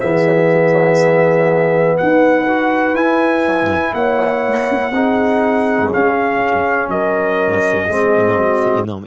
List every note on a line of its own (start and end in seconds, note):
0.00 1.99 E3
0.00 2.46 B3
0.00 1.97 G#4
0.00 1.97 E5
1.97 2.93 D#4
1.97 3.94 B4
1.97 2.95 F#5
2.47 2.95 F#4
2.93 3.91 E4
2.93 4.92 E4
2.93 3.93 G#5
3.93 4.90 A#3
3.93 4.93 C#5
3.93 5.91 F#5
4.90 5.89 C4
4.90 5.91 D#4
4.90 6.91 G#4
5.91 7.88 C#4
5.91 6.88 C#4
5.91 6.89 F5
6.88 7.86 F#3
6.88 7.85 A#4
6.88 8.85 D#5
7.85 8.85 G#3
7.85 8.85 C4
7.85 8.35 G#4
8.36 8.85 F#4